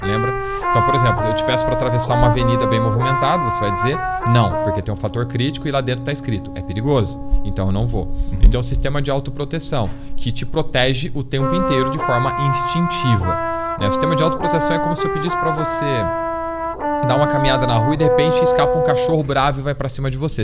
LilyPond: \new Staff \with { instrumentName = "trombone" } { \time 4/4 \tempo 4 = 100 g'4 f'4 dis'4. d'8 | c'4 f'4. fis'8 f'8 dis'8 | cis'1~ | cis'1~ |
cis'2. c'4 | f'2 e'4 c'4 | d'4 g'8 f'8 e'2 | d'2 b2 | }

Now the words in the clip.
Lembra? Então, por exemplo, eu te peço para atravessar uma avenida bem movimentada, você vai dizer não, porque tem um fator crítico e lá dentro está escrito é perigoso, então eu não vou. Uhum. Então, é um sistema de autoproteção que te protege o tempo inteiro de forma instintiva. Né? O sistema de autoproteção é como se eu pedisse para você dá uma caminhada na rua e de repente escapa um cachorro bravo e vai para cima de você.